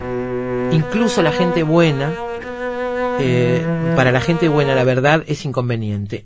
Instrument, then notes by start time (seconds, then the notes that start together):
cello
0.00 B2
0.80 B3
1.60 A#3
2.43 B3
3.24 E3
4.06 A#3